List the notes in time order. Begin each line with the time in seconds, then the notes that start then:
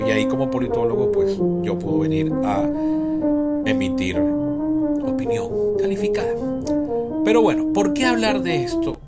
0.00 C4
0.69 A#3
0.90 G#3
1.12 G3
1.38 F3
1.85 D#3
2.29 C4
2.53 D4
2.74 D#4
3.20 D4
3.63 C4
4.13 D4
4.58 D#4
4.81 D4
5.01 C4
5.25 A#3
5.50 G#3
5.73 G3
5.96 G#3
6.19 A#3
6.40 C4
6.65 D4
6.87 A#3
7.10 D#4
7.77 D4
8.01 E4
8.26 C4
8.47 F4
8.69 E4